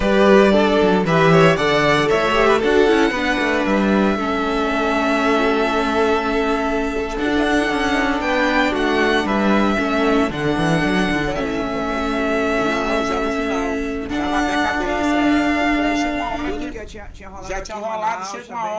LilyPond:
<<
  \new Staff \with { instrumentName = "violin" } { \time 4/4 \tempo 4 = 115 d''2 e''4 fis''4 | e''4 fis''2 e''4~ | e''1~ | e''4.~ e''16 fis''2 g''16~ |
g''8. fis''4 e''2 fis''16~ | fis''4.~ fis''16 e''2~ e''16~ | e''2. fis''4~ | fis''8 f''2.~ f''8 | }
  \new Staff \with { instrumentName = "violin" } { \time 4/4 b'4 a'4 b'8 cis''8 d''4 | cis''8. b'16 a'4 b'2 | a'1~ | a'2.~ a'8. b'16~ |
b'8. fis'4 b'4 a'4~ a'16~ | a'1~ | a'1~ | a'1 | }
  \new Staff \with { instrumentName = "viola" } { \time 4/4 g'4 d'4 g'4 a'4~ | a'8 g'8 fis'8 e'8 d'2 | cis'1~ | cis'4.~ cis'16 d'2~ d'16~ |
d'2~ d'8. cis'4 d'16~ | d'4.~ d'16 cis'2~ cis'16~ | cis'2. d'4~ | d'1 | }
  \new Staff \with { instrumentName = "cello" } { \time 4/4 g4. fis8 e4 d4 | a4 d'8 cis'8 b8 a8 g4 | a1~ | a4.~ a16 d'4 cis'4 b16~ |
b8. a4 g4 a4 d16~ | d16 e8 fis8 d8 a2~ a16~ | a2. d'4~ | d'1 | }
>>